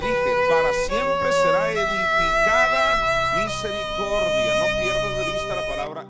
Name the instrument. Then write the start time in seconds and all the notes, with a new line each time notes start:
violin
0.01 B4
0.89 C#5
1.75 E5
3.46 D#5